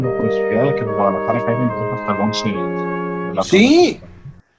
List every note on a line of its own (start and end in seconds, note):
0.00 1.69 G3
0.00 0.83 A#3
0.00 1.71 A#4
0.00 0.86 D#5
0.83 2.52 D#4
0.83 1.69 C#5
1.69 2.54 G#3
1.69 3.40 G#4
1.69 2.52 C5
2.52 3.38 F3
2.52 3.37 C#4
2.52 3.37 C#5